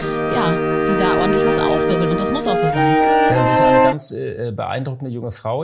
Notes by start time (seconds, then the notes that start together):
0.00 D#3 A#3 G4 D#5
2.44 G#4 F5
2.72 D#4 A#4 G5
3.05 D4
3.33 C4 C5 A5